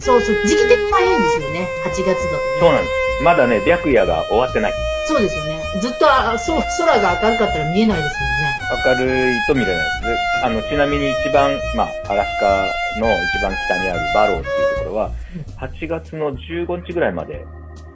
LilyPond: \new Staff \with { instrumentName = "violin" } { \time 4/4 \tempo 4 = 129 gis'2 ais'4 c''4~ | c''1~ | c''8 dis''2.~ dis''8~ | dis''4. f''2~ f''8~ |
f''4 fis''8 gis''4 fis''4 gis''8~ | gis''8 fis''4 f''4 dis''4.~ | dis''2 f''2 | g''4 gis''4 f''4 cis''4 | }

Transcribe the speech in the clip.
そうそう、時期的に早いんですよね。8月だとね。そうなんです。まだね、白夜が終わってない。そうですよね。ずっと、そう、空が明るかったら見えないですもんね。明るいと見れないです。であの、ちなみに一番、まあ、アラスカの一番北にあるバローっていうところは、8月の15日ぐらいまで、